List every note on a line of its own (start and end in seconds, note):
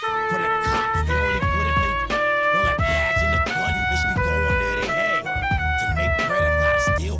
0.02 1.07 A4
1.08 1.39 B4
1.39 2.09 C#5
2.10 2.78 D5
2.78 3.48 E5
3.49 4.16 F#5
4.16 4.86 B4
4.87 5.22 E5
5.25 5.42 F#5
5.42 5.58 G5
5.58 5.93 F#5
5.95 6.29 E5
6.29 6.98 D5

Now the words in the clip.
For the cops, they only good if they know that badge in the gun, you bitch be going there they head. To make bread, I gotta steal